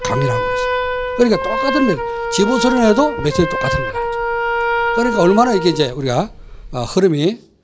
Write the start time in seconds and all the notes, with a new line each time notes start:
0.00 B4
1.31 C5
1.96 A#4
3.29 C5
3.93 A#4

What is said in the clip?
강의를 하고 그랬습니다. 그러니까 똑같은 메시지, 지부 수련회도 메시지 똑같은 거다. 그러니까 얼마나 이게 이제 우리가 어, 흐름이